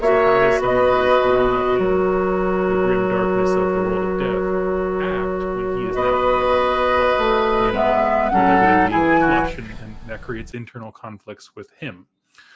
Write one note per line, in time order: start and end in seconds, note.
0.00 0.59 A#3
0.00 7.74 F#4
0.00 0.60 C#5
0.00 0.61 E5
0.59 1.18 B3
0.59 1.79 B4
0.59 1.79 D#5
1.20 1.78 B2
1.78 5.94 F#3
1.78 5.95 A#4
1.78 5.94 C#5
5.94 7.13 B3
5.94 8.32 B4
5.94 7.72 D#5
7.18 7.72 A3
7.72 8.31 G#3
7.72 8.31 B3
7.72 8.28 E5
8.28 8.92 F#3
8.28 8.61 C#4
8.28 8.90 A4
8.28 8.88 F#5
8.62 8.90 D#4
8.90 9.52 E3
8.90 9.49 E4
8.90 9.20 G#4
8.90 9.50 G#5
9.20 9.50 F#4